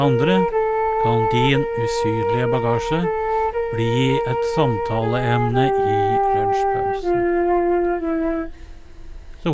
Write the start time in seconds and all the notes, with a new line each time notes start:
0.00 A#4
0.51 A4
1.52 A#4
3.01 A4
3.52 A#4
5.00 G#4
5.51 G4
7.01 F4
7.99 E4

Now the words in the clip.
andre kan din usynlige bagasje bli et samtaleemne i lunsjpausen. Så